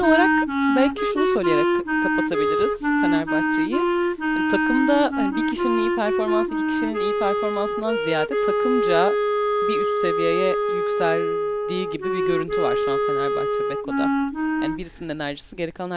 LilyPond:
\new Staff \with { instrumentName = "clarinet" } { \time 4/4 \tempo 4 = 130 dis'4 cis'4 gis'8 fis'8 f'4 | dis'4 gis'4 d'4 dis'4 | f'4 dis'2 cis'8 dis'8 | f'4 fis'8 f'8 dis'4 gis'4~ |
gis'4 ais'4 gis'2~ | gis'1~ | gis'2 fis'4 gis'4~ | gis'2 cis'4 dis'4 | }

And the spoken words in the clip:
Var- olarak belki şunu söyleyerek kapatabiliriz Fenerbahçe'yi. Hani takımda hani bir kişinin iyi performansı, iki kişinin iyi performansından ziyade takımca bir üst seviyeye yükseldiği gibi bir görüntü var şu an Fenerbahçe Beko'da. Yani birisinin enerjisi geri kalan